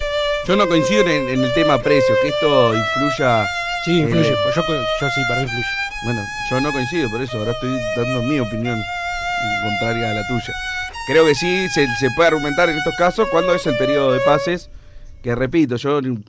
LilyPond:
\new Staff \with { instrumentName = "violin" } { \time 4/4 \tempo 4 = 132 d''4 c''2 d''4 | c''4 d''4 e''4 f''4~ | f''4 d''4 dis''4 f''4 | g''4 gis''2. |
dis''2. f''4~ | f''2. fis''4 | ais''4 gis''2 fis''4~ | fis''4 cis''4 d''4 cis''4 | }